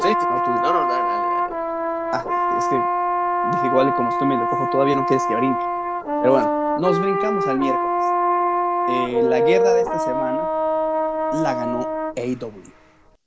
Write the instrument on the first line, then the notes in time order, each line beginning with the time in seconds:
trombone
0.00 F4
1.49 E4
2.27 F4
6.05 D4
6.84 G4
7.59 F4
9.10 A#3
9.88 D#4